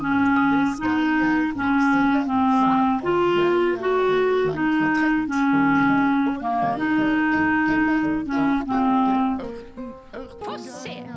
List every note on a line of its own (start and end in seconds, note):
0.00 0.75 C#4
0.78 1.53 D#4
1.54 2.26 C#4
2.26 3.01 C4
3.02 3.77 F4
3.79 4.53 F#4
4.53 5.27 D#4
5.27 6.39 C#4
6.40 6.77 A#3
6.77 8.25 D#4
8.25 8.63 C#4
8.65 9.40 C4